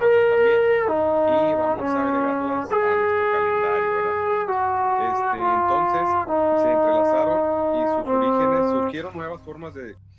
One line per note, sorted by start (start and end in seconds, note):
0.00 0.87 A#4
0.87 1.77 D#4
1.77 2.67 C#4
2.70 4.48 G#4
4.48 5.37 F#4
5.37 6.27 F4
6.27 8.04 D#4
8.04 8.94 C4